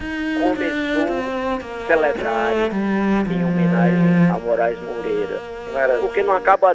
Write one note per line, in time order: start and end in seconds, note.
0.00 0.55 D#4
0.56 1.08 D4
1.08 1.60 C4
1.60 2.15 A#3
2.21 2.71 A3
2.71 3.25 G3
3.25 4.34 F3
4.34 6.53 A#3